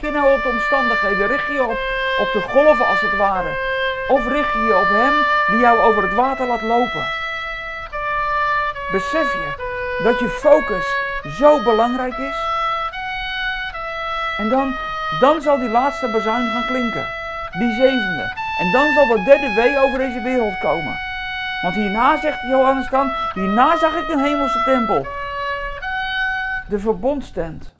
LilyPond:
\new Staff \with { instrumentName = "oboe" } { \time 4/4 \tempo 4 = 72 d''2 c''4 d''4 | c''4 d''2~ d''8 e''8~ | e''4. d''4 cis''4 b'8~ | b'8 cis''4 dis''4 e''4 fis''8~ |
fis''8 e''4 dis''4 e''4.~ | e''4 fis''4 a''4 gis''4 | fis''2.~ fis''8 e''8 | dis''4 e''4 cis''4 fis''4 | }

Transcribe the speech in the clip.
je nou op de omstandigheden? Richt je op, op de golven als het ware? Of richt je je op Hem die jou over het water laat lopen? Besef je dat je focus zo belangrijk is? En dan, dan zal die laatste bezuin gaan klinken. Die zevende. En dan zal de derde wee over deze wereld komen. Want hierna, zegt Johannes dan, hierna zag ik een hemelse tempel. De verbondstent